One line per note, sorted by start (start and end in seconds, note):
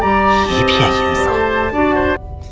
0.00 0.48 G3
0.00 1.72 G4
0.00 0.46 D5
0.00 0.45 A#5
0.45 1.28 C4
0.45 1.26 D#5
0.45 2.17 A5
1.26 1.71 A3
1.26 1.72 C5
1.71 2.17 D4
1.71 2.17 F#4
1.71 1.95 D5
1.95 2.17 C5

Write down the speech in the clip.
一片银色，